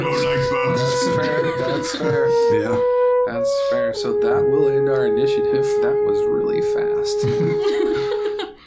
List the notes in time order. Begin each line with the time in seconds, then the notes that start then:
0.01 B4
2.00 A#4
2.64 B4
3.31 C#5
3.94 G#4